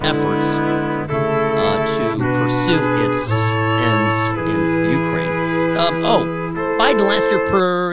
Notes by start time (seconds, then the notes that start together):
0.00 D3 G#3 B3 E4
1.07 C#3 A3 E4 A4
2.17 B2 D4 F#4
2.23 B4
2.72 G#4
3.27 A2 E4 A4 C#5
4.32 E3 G#4 B4
6.54 A3 A4 C5